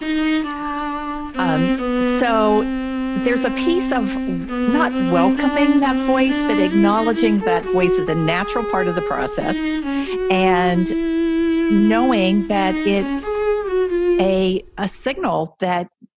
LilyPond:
\new Staff \with { instrumentName = "viola" } { \time 4/4 \tempo 4 = 134 dis'4 d'2 c'4 | b4 c'2.~ | c'2 b4 c'4 | d'4 c'4 d'4 e'8 dis'8 |
e'8 a'8 fis'4 gis'2~ | gis'4 dis'4 cis'8 fis'4. | e'1 | dis'4 cis'8 gis'4 fis'8 f'4 | }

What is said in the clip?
Oh, yeah. Um, so there's a piece of not welcoming that voice, but acknowledging that voice is a natural part of the process and knowing that it's a, a signal that